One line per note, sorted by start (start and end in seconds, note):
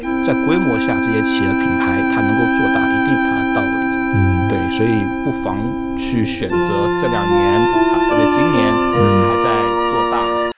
0.00 6.51 C4
0.00 6.49 E4
0.00 8.08 C5
0.00 6.49 G5
6.49 7.29 F3
6.49 10.52 F4
6.49 8.91 A5
7.29 7.70 F4
7.72 8.12 E4
8.08 8.54 D4
8.08 10.51 D5
8.54 8.93 C4
8.91 10.52 A#3
8.91 10.52 A#5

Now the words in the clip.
在规模下，这些企业品牌它能够做大，一定有它的道理。嗯，对，所以不妨去选择这两年啊，特别今年，嗯还在做大，